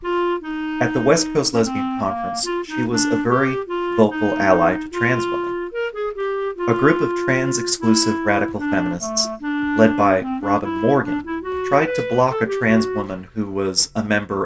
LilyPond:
\new Staff \with { instrumentName = "clarinet" } { \time 4/4 \tempo 4 = 147 f'4 dis'2~ dis'8. cis'16 | c'4 ais4 f'8 dis'8 d'4 | g'4 f'4 dis'2 | f'2 ais'8 gis'8 g'4 |
f'2. e'4~ | e'4 d'4 a4 d'4~ | d'4 c'8 d'8 e'4 d'8 e'8 | fis'4 b'4 a'8 g'8 fis'4 | }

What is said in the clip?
At the West Coast Lesbian Conference, she was a very vocal ally to trans women. A group of trans exclusive radical feminists, led by Robin Morgan, tried to block a trans woman who was a member